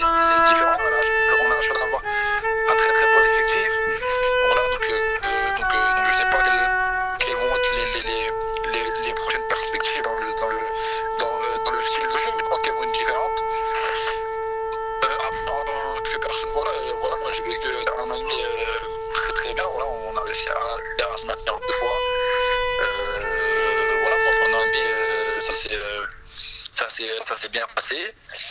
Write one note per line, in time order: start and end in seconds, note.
0.00 0.77 E4
0.77 1.97 A4
2.03 2.41 G#4
2.41 4.00 A4
4.00 4.79 B4
4.79 5.19 A4
5.21 5.59 G4
5.59 7.19 F#4
7.19 7.99 B4
8.03 21.60 A4
21.60 23.20 B4
23.22 25.62 A4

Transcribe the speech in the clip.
différent. On a, on a la chance d'avoir un très très bon effectif. Donc voilà, donc, euh, donc, donc je sais pas quelles, quelles vont être les, les, les prochaines perspectives dans le, dans, le, dans, euh, dans le style de jeu, mais je pense qu'elles vont être différentes. Euh, en tant que personne, voilà, euh, voilà moi j'ai vécu un an et demi très très bien. Voilà, on a réussi à, à se maintenir deux fois. Voilà, moi pendant un an et demi, ça s'est ça ça s'est bien passé.